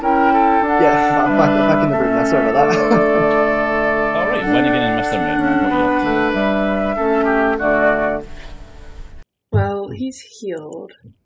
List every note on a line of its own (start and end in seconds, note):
0.00 0.61 C#4
0.00 0.63 E4
0.00 0.33 A#4
0.00 0.65 G5
0.33 1.24 A4
0.61 1.24 D4
0.61 1.90 D4
0.61 1.27 F#5
1.24 1.91 G3
1.24 1.87 B4
1.24 2.52 E5
1.91 2.53 A3
1.91 2.52 C#4
1.91 5.69 A4
2.52 4.42 D3
2.52 4.42 A3
2.52 4.41 D5
4.41 6.96 D4
4.41 5.37 D4
4.41 6.30 F#5
5.37 5.69 C#4
5.69 6.01 B3
5.69 6.95 B4
6.03 6.33 A3
6.32 6.96 G3
6.32 7.58 E5
6.96 7.59 A3
6.96 7.57 C#4
6.96 7.24 A4
7.24 7.56 G4
7.57 8.23 D3
7.57 8.21 A3
7.57 8.22 F#4
7.57 8.22 D5